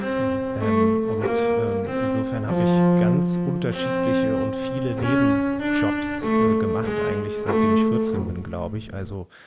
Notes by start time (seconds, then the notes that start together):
0.00 C4
0.60 A3
1.26 A#3
1.86 C4
2.48 F3
3.73 C4
5.02 C#4
5.59 D4
6.22 A3
6.86 G#3
7.51 A3